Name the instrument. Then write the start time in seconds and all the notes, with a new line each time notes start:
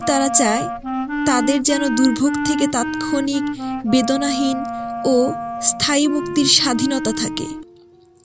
clarinet
0.00 A#3
0.82 C4
1.06 D4
1.66 D#4
2.21 D4
2.73 D#4
3.29 D4
3.55 C4
3.85 A#3
6.00 F4
6.55 D#4